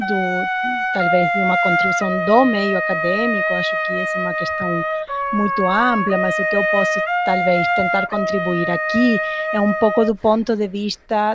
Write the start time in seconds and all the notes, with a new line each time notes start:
0.00 F#5
0.99 F5
2.00 D#5
5.08 C#5
6.09 D#5
7.06 F5
8.10 D#5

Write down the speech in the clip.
do talvez de uma contribuição do meio acadêmico. Acho que essa é uma questão muito ampla, mas o que eu posso talvez tentar contribuir aqui é um pouco do ponto de vista